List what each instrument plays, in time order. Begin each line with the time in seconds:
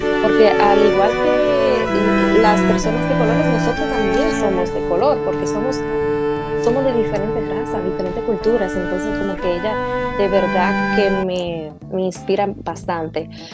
0.00 cello D4, viola F#4, violin A4 D5
0.47 cello C#4
0.92 cello B3, violin B4
1.41 cello A3
1.85 cello G3, viola E4, violin E5
2.37 cello F#3
2.81 cello E3, viola D4, violin G5
3.75 cello A3, viola C#4, violin A4
4.67 cello D3, viola D4, violin F#5
8.43 cello D4
9.37 cello B3, violin B4
10.32 cello G3, violin G5